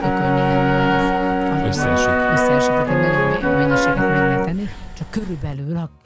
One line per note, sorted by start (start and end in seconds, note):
0.00 1.78 F#3
0.00 1.74 C#4
0.00 1.76 A#4
0.00 1.77 F#5
1.74 2.33 B2
1.74 3.10 B3
1.74 2.85 F#4
1.74 2.86 D#5
2.33 2.86 B3
2.85 3.41 F3
2.85 3.40 G#4
2.85 3.41 C#5
3.13 3.40 G#3
3.40 3.95 C#3
3.40 4.49 C#4
3.40 3.68 F#4
3.40 3.97 B4
3.69 3.95 F4
3.95 4.49 F#3
3.95 4.50 F#4
3.95 4.53 A#4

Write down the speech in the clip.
ökölnyi lenni, mert az, az Összeesik. összeesik, tehát egy nagyobb me- mennyiséget meg lehet tenni, csak körülbelül, ha